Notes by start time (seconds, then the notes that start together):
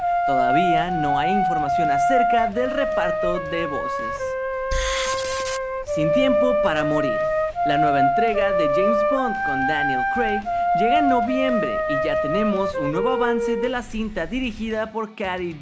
0.00 F5
0.84 F#5
1.66 F5
2.52 D#5
3.34 C#5
4.18 C5
5.86 D5
6.67 D#5
7.53 F5
8.34 D5
9.17 G5
10.44 F5
11.27 D#5
12.51 D5
12.72 C5
12.92 A#4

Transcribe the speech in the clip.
Todavía no hay información acerca del reparto de voces. Sin tiempo para morir. La nueva entrega de James Bond con Daniel Craig llega en noviembre y ya tenemos un nuevo avance de la cinta dirigida por Kari